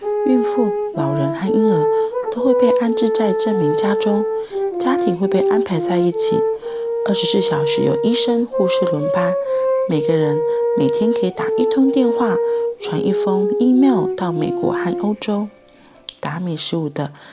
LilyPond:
\new Staff \with { instrumentName = "horn" } { \time 4/4 \tempo 4 = 127 gis'2 e'4 a'4~ | a'8 b'16 a'16 b'4 a'2~ | a'4. g'8 f'4 g'4 | f'4 a'4 ais'2~ |
ais'2 c''4 cis''4 | c''4 ais'2. | a'4 ais'2 gis'4~ | gis'4 fis'4 f'2 | }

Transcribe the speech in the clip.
孕妇、老人和婴儿都会被安置在镇民家中，家庭会被安排在一起。二十四小时有医生、护士轮班，每个人每天可以打一通电话、传一封 email 到美国和欧洲。达美十五的